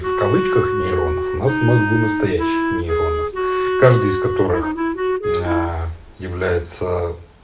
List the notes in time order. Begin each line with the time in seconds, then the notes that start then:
0.00 F#4
1.43 D#4
2.35 E4
2.85 G#4
3.32 F#4
4.51 E4
4.61 D#4
4.75 E4
4.94 F#4
5.20 G#4
5.43 E4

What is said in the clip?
в кавычках нейронов, у нас в мозгу настоящих нейронов, каждый из которых э, является